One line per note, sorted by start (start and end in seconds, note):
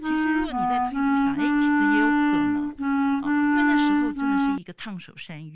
0.00 0.46 D#4
0.48 0.90 B3
0.90 1.34 C#4
1.34 2.72 D4
2.78 3.22 C#4
3.22 4.13 D4
4.13 4.58 C#4